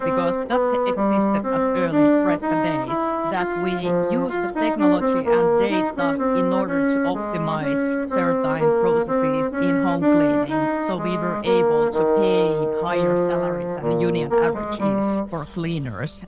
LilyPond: \new Staff \with { instrumentName = "bassoon" } { \time 4/4 \tempo 4 = 126 c'4 b4 g4 c'4 | d'4 dis'4 e'4 f'4 | f4 f'8 dis'8 d'8 c'8 ais4 | dis'8 cis'8 c'4 cis'4 gis4 |
cis'4 c'4 ais4 c'4 | cis'4 d'4 dis'4 gis4 | ais4 dis2 f4~ | f4 ais,4 ais8 gis8 g4 | }